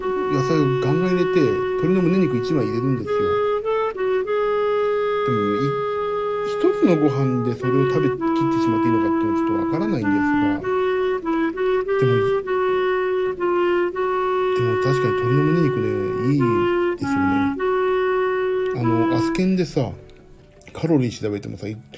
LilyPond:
\new Staff \with { instrumentName = "clarinet" } { \time 4/4 \tempo 4 = 99 fis'1~ | fis'4 gis'4 a'8 fis'8 gis'4~ | gis'1~ | gis'8 fis'4 e'2~ e'8~ |
e'8 d'4 fis'4 e'8 fis'8 g'8~ | g'8 fis'4. f'4 fis'4~ | fis'2. f'4 | cis'4 fis'2 e'4 | }